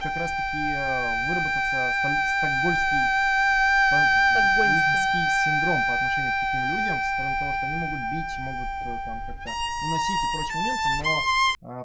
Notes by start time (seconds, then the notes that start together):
0.00 G5
9.46 A#5
10.49 A5
11.04 C6